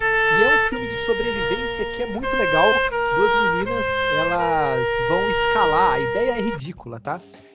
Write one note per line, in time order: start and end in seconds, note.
0.00 0.71 A4
0.71 2.17 A#4
2.22 2.91 C5
2.91 3.64 A#4
3.65 4.38 C5
4.38 6.58 A#4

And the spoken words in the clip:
E é um filme de sobrevivência que é muito legal. Duas meninas, elas vão escalar. A ideia é ridícula, tá?